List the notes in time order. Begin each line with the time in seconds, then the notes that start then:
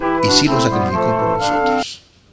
0.00 E3 E4 G4 B4
0.24 D4 F#4
0.44 A3 C4 E4 C5
0.70 G3 B3
0.91 F3 A3 A4
1.16 E3
1.38 D3 D4 F5
1.61 C4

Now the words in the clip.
y sí lo sacrificó por nosotros.